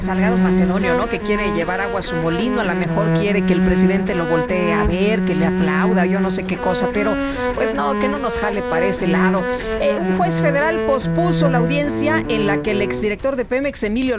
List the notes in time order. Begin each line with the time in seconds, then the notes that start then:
0.02 F#3
0.82 B3
1.03 A#3
1.20 G#3
1.63 A#3
2.05 B3
2.26 A#3
2.43 G#3
2.66 F#3
2.86 E3
3.25 F#3
4.08 B3
4.48 G#3
4.89 F#3
6.57 B3
6.94 C#4
7.35 B3
7.55 A3
7.76 G#3
8.16 A#3
8.55 B3
9.00 F#3
9.38 B3
9.62 A3
9.81 G#3
10.00 F#3
10.21 E3
10.58 A3
11.03 E3
11.83 A2
12.23 D3
12.64 B2